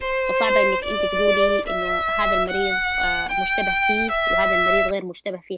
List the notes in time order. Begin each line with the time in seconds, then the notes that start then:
0.00 C5
0.81 D5
1.66 E5
2.47 F#5
3.28 G5
4.08 E5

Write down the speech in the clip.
فصعبة إنك أنت تقولي إنه هذا المريض آه، مشتبه فيه وهذا المريض غير مشتبه فيه